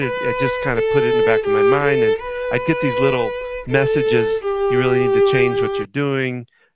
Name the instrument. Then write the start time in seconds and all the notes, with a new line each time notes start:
violin
0.00 B4
0.75 A4
1.43 G4
1.82 A4
2.19 B4
3.69 A4
4.41 G4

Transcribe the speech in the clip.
it, I just kind of put it in the back of my mind, and I'd get these little messages. You really need to change what you're doing,